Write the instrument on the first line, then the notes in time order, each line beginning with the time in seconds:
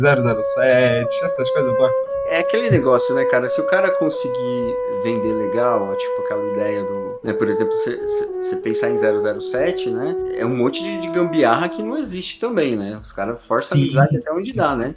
horn
0.00 C#5
0.69 D#5
1.03 C#5
1.36 C5
2.06 C#5
2.75 B4
3.43 C#5
4.12 B4
7.22 A4
7.95 G#4
8.27 F#4
8.61 G#4
9.31 F#4
10.67 E4